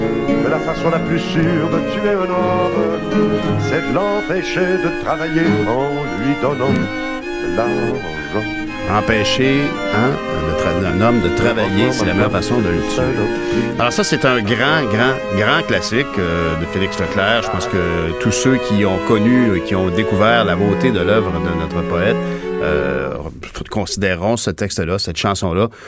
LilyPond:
<<
  \new Staff \with { instrumentName = "violin" } { \time 4/4 \tempo 4 = 83 f''2 dis''4 cis''4 | dis''4 f''8 fis''8 gis''4 fis''4 | f''4 fis''4 gis''4 g''4 | gis''4 g''8 f''8 dis''4 f''4 |
g''4 gis''2 g''4 | dis''2 e''2~ | e''4 dis''4 e''8 dis''8 cis''4~ | cis''8 b'8 a'8 b'8 cis''4 a'4 | }
  \new Staff \with { instrumentName = "violin" } { \time 4/4 cis''2 c''4 ais'4 | gis'2 ais'2~ | ais'1 | c''4 d''4 c''4 ais'4~ |
ais'4 gis'4 ais'2 | c''2 cis''4 b'4 | cis''4 b'2~ b'8 a'8 | gis'4 fis'4 gis'4 fis'4 | }
  \new Staff \with { instrumentName = "viola" } { \time 4/4 f'8 fis'8 gis'2 f'4 | dis'4 cis'8 dis'8 f'4 dis'4 | d'4 dis'4 f'4 dis'4~ | dis'4 d'4 g'4 f'4 |
dis'8 d'8 dis'4 f'4 dis'4 | g'4 gis'2. | fis'2 e'4. fis'8 | cis'1 | }
  \new Staff \with { instrumentName = "cello" } { \time 4/4 cis8 dis8 f8 fis8 gis4 ais4 | c'4 cis'4 d'4 dis'4 | ais4 c'4 d'4 dis'4 | c'4 b4 c'4 d'4 |
dis'4 c'4 d'4 dis'4 | c'4 gis4 cis'4 gis4 | ais4 b4 gis4 a4 | f4 fis4 f4 fis4 | }
>>